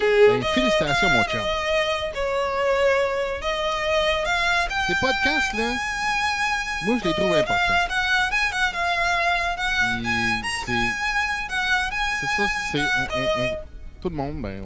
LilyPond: \new Staff \with { instrumentName = "violin" } { \time 4/4 \tempo 4 = 141 gis'4 dis''4 f''4 dis''4~ | dis''4 cis''2. | dis''2 f''4 g''4~ | g''4 gis''2.~ |
gis''8 dis''4 f''4 fis''4 gis''8 | fis''8 f''2 fis''4 gis''8~ | gis''8 ais''8 gis''2 fis''4 | gis''2 fis''8. dis''4~ dis''16 | }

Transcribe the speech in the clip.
Ben, félicitations, mon chum. Tes podcasts, là, moi, je les trouve importants. Puis c'est. C'est ça, c'est. Tout le monde, ben,